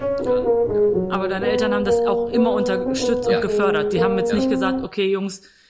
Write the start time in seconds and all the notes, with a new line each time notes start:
0.00 C#4
0.25 B3
0.44 A#3
0.68 G#3
0.93 F#3
1.41 B3
1.85 A#3
2.32 B3
2.85 C4
3.00 B3
3.23 A#3
3.46 G#3
3.95 A#3
4.36 C4